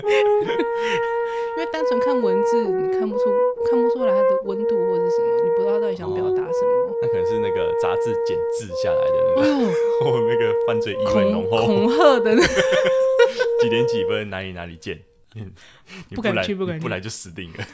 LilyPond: \new Staff \with { instrumentName = "horn" } { \time 4/4 \tempo 4 = 135 gis'4 ais'2. | b'4 ais'4 fis'4 b'4 | ais'4 c''4 ais'2~ | ais'4. fis'4 b'4 ais'8~ |
ais'2.~ ais'8 c''8~ | c''4. ais'2~ ais'8~ | ais'8 c''4 ais'2~ ais'8 | c''2 ais'2 | }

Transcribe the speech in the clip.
因为单纯看文字，你看不出看不出来它的温度或者是什么，你不知道到底想表达什么。那可能是那个杂志剪字下来的那哎个，呦，或那个犯罪意味浓厚，恐吓的那，几点几分哪里哪里见你不敢来去不敢去不来就死定了。